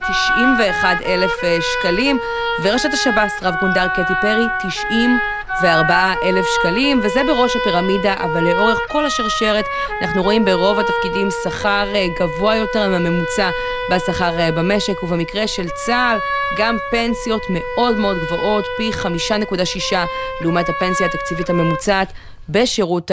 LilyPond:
\new Staff \with { instrumentName = "oboe" } { \time 4/4 \tempo 4 = 88 fis'4 gis'8 ais'8 b'4 ais'4 | gis'4 fis'2 gis'4 | fis'4 ais'4 b'2 | ais'4 dis''4 cis''8 gis'8 ais'4~ |
ais'4 b'2.~ | b'2. cis''4~ | cis''4 b'2.~ | b'4 c''4 cis''4. c''8 | }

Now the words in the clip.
91 אלף אה, שקלים, וראשת השב"ס, רב גונדר קטי פרי, 90 וארבעה אלף שקלים, וזה בראש הפירמידה, אבל לאורך כל השרשרת אנחנו רואים ברוב התפקידים שכר אה, גבוה יותר מהממוצע בשכר אה, במשק, ובמקרה של צה"ל, גם פנסיות מאוד מאוד גבוהות, פי 5.6 לעומת הפנסיה התקציבית הממוצעת בשירות